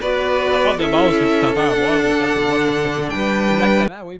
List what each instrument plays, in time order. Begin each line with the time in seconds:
0.00 cello B3, viola F#4, violin B4 D5
0.77 cello C#4, viola E4, violin A4 E5
1.54 viola D4, cello D4, violin F#5
2.36 cello D3
3.09 cello G3, violin B4 G5